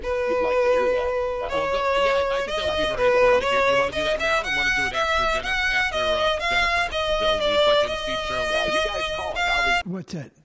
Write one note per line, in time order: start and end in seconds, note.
0.02 1.49 B4
1.49 2.47 C#5
2.47 2.96 D#5
2.97 3.40 B4
3.40 3.89 C#5
3.92 4.17 D#5
4.19 4.43 E5
4.43 4.92 F#5
4.93 5.42 E5
5.42 5.91 F#5
5.91 6.39 D#5
6.39 6.89 F5
6.91 7.40 D#5
7.40 7.86 D5
7.86 9.34 D#5
9.35 9.82 F5